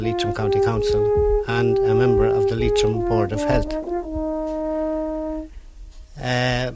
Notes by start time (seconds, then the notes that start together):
0.00 F4
0.37 G4
0.72 G#4
1.46 G4
2.56 G#4
2.92 F4
3.30 D4
3.64 D#4
3.86 F4
4.02 D#4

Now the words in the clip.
Leitrim County Council and a member of the Leitrim Board of Health. Uh,